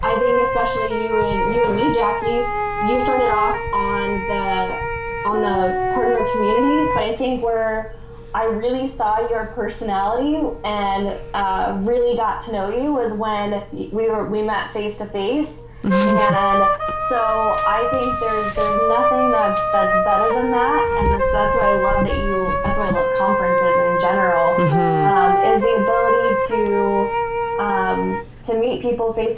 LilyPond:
\new Staff \with { instrumentName = "flute" } { \time 4/4 \tempo 4 = 68 c''4 ais'4. gis'4. | ais'2 fis'4 b'4 | ais'1~ | ais'1~ |
ais'2 c''8 d''8 dis''4~ | dis''4 d''4 dis''4 ais'4 | c''4 cis''4 c''2 | g'4 c''4 ais'2 | }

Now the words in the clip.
I think especially you and you and me, Jackie. You started off on the on the partner community, but I think where I really saw your personality and uh, really got to know you was when we were we met face to face, and so I think there's there's nothing that's that's better than that, and that's, that's why I love that you. That's why I love conferences in general. Um, is the ability to um, to meet people face